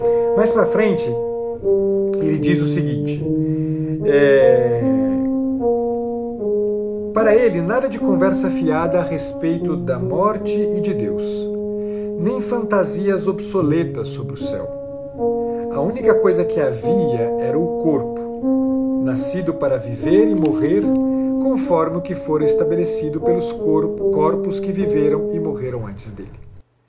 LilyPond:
\new Staff \with { instrumentName = "tuba" } { \time 4/4 \tempo 4 = 75 ais2 g4 d4 | dis4 gis8 ais8 c'4 ais4 | gis4 cis'4 c'4 cis'4 | f8 fis8 gis2.~ |
gis4 cis4 cis'4 ais4 | a4 ais2 c'4 | cis'4 dis'4 c'4 cis'4 | a4 ais8 gis8 g4 gis4 | }